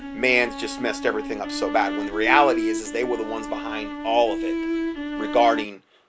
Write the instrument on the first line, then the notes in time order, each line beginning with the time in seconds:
viola
0.00 C#4
1.44 D4
2.11 E4
2.84 D4
4.25 E4
4.95 D4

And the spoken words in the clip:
man's just messed everything up so bad. When the reality is is they were the ones behind all of it regarding